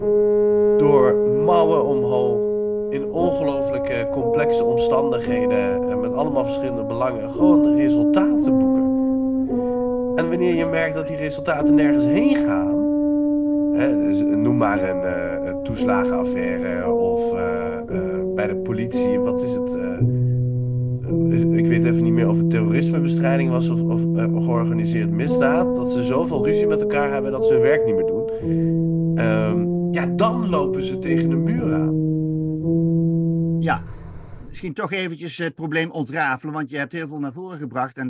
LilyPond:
\new Staff \with { instrumentName = "tuba" } { \time 4/4 \tempo 4 = 57 gis2. cis'4 | ais4 b4 cis'4 d'4 | c'4 b4 cis'4 d'4~ | d'2 cis'4 b4 |
ais4 fis4 b4 b,4 | e1 | b4 gis4 a4 e4 | f4 fis8 e8 dis4 e4 | }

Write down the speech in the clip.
Door mouwen omhoog, in ongelooflijke complexe omstandigheden, en met allemaal verschillende belangen, gewoon resultaten boeken. En wanneer je merkt dat die resultaten nergens heen gaan, dus noem maar een, uh, toeslagenaffaire of bij de politie, wat is het? Ik weet even niet meer of het terrorismebestrijding was of, of uh, georganiseerd misdaad, dat ze zoveel ruzie met elkaar hebben dat ze hun werk niet meer doen. Ehm, ja, dan lopen ze tegen een muur aan. Ja, misschien toch eventjes het probleem ontrafelen, want je hebt heel veel naar voren gebracht en